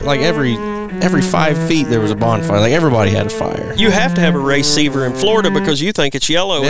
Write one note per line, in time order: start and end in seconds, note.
0.01 0.45 A3
0.45 0.89 G#3
0.90 1.34 F#3
1.34 1.73 E3
1.73 2.18 D#3
2.19 2.63 E3
2.67 3.77 A3
3.77 3.96 G3
3.96 4.40 F3
4.41 4.85 D3
4.86 5.28 C3
5.28 5.72 G3